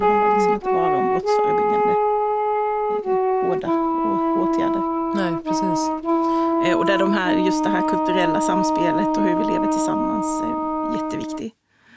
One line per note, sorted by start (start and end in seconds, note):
0.00 0.57 G#4
0.61 1.21 F#4
1.22 3.01 G#4
3.01 3.60 F#4
3.60 5.40 E4
5.41 6.00 D#4
6.00 7.20 E4
7.20 11.40 D#4